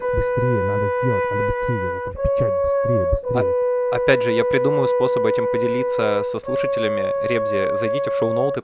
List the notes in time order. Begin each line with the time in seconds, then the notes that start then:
0.00 B4
2.15 C#5
3.23 B4
6.43 C#5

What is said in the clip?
быстрее, надо сделать, надо быстрее, завтра в печать, быстрее, быстрее. А, опять же, я придумаю способ этим поделиться со слушателями. Ребзи, зайдите в шоу-ноуты,